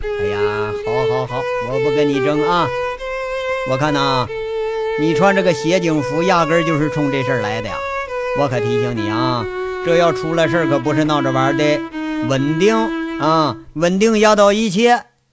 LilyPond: \new Staff \with { instrumentName = "violin" } { \time 4/4 \tempo 4 = 141 gis'2 a'4 b'4 | a'4 g'8 a'8 b'4 c''4~ | c''4 b'4 a'2~ | a'2 b'4 cis''4 |
b'2 cis''4 b'4 | gis'4 e'4 fis'2~ | fis'8 e'4 dis'8 e'2 | dis'4 e'2. | }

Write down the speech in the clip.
哎呀，好，好，好，我不跟你争啊！我看呐，你穿这个协警服，压根儿就是冲这事儿来的呀！我可提醒你啊，这要出了事儿，可不是闹着玩的，稳定啊，稳定压倒一切！